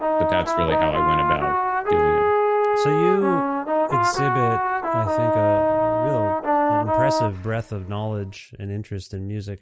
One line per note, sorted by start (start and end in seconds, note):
0.00 0.45 D#4
0.45 0.68 E4
0.70 0.93 D#4
0.93 1.39 F4
1.40 1.85 F#4
1.85 3.21 G#4
3.21 3.66 C#4
3.66 3.89 D#4
3.91 4.14 F4
4.14 4.83 F#4
4.83 5.05 E4
5.05 6.43 D#4
6.43 6.86 D4
6.86 7.32 D#4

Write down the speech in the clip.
But that's really how I went about doing it. So you exhibit, I think, a, a real an impressive breadth of knowledge and interest in music